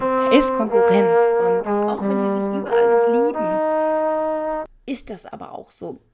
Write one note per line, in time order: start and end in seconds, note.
0.00 0.67 C4
0.69 1.64 A#3
1.64 1.97 G#3
2.00 2.67 G3
2.68 3.33 A#3
3.33 4.66 D#4